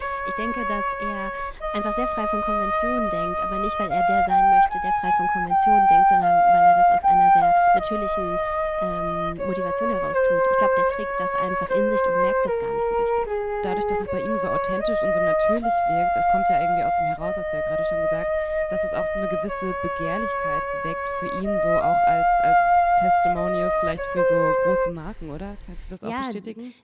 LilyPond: \new Staff \with { instrumentName = "flute" } { \time 4/4 \tempo 4 = 77 cis''2 dis''2~ | dis''4 f''8 g''8 gis''4 g''4 | f''4 g''8 f''8 dis''2 | cis''4 c''4 cis''4 c''4 |
ais'4 gis'4 cis''4 dis''4 | f''2 dis''2~ | dis''4 cis''2~ cis''8 dis''8 | f''2 dis''8. cis''16 c''4 | }